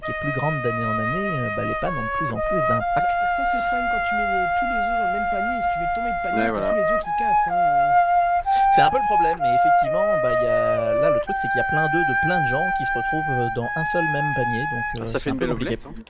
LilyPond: \new Staff \with { instrumentName = "flute" } { \time 4/4 \tempo 4 = 128 dis''1 | cis''4 dis''4 f''2~ | f''1~ | f''2 dis''4 gis''4 |
f''2 g''4 gis''4 | f''4 dis''2 d''4 | g''1~ | g''4 gis''2. | }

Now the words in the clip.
qui est plus grande d'année en année, euh, bah, les pannes ont de plus en plus d'impact. Bah, ça, c'est le problème quand tu mets les- tous les œufs dans le même panier. Si tu fais tomber le panier, Ouais, t'as voilà. tous les œufs qui cassent. Hein. C'est un peu le problème, mais effectivement, bah il y a là le truc, c'est qu'il y a plein d'œufs de plein de gens qui se retrouvent dans un seul même panier, donc euh, Ah, ça fait un une peu belle omelette. hein.